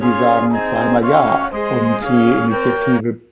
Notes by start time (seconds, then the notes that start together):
0.00 C#4 F4 G#4 C#5
0.51 C4 D#4 G#5
1.01 C#4 F4 C#5 F5
1.26 F#4
1.50 G#3 G#4 C5 D#5
2.00 C#4 C#5 F5
2.49 C4 A#4 G5
2.76 A#3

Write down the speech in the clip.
die sagen zweimal ja. Und die Initiative